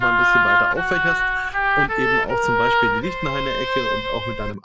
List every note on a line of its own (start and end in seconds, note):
0.00 0.75 F4
0.75 1.51 F#4
1.52 1.88 G4
1.88 2.26 A4
2.28 3.02 A#4
3.02 4.54 C5